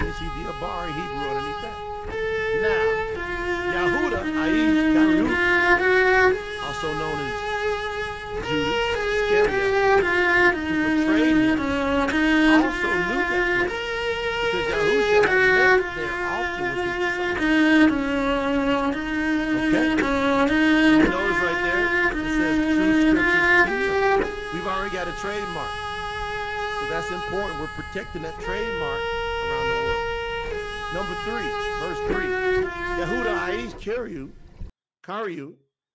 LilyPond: \new Staff \with { instrumentName = "cello" } { \time 4/4 \tempo 4 = 57 gis'2 a'4 f'4 | dis'4 f'8 fis'8 gis'2 | ais'8 gis'8 g'8 f'8 dis'4 cis'8 dis'8 | f'4 ais'4 gis'8 fis'8 f'4~ |
f'8 dis'8 cis'4 dis'4 cis'8 dis'8 | f'4 dis'4 f'8 g'8 gis'4~ | gis'2. ais'4~ | ais'4 gis'4. fis'8 f'4 | }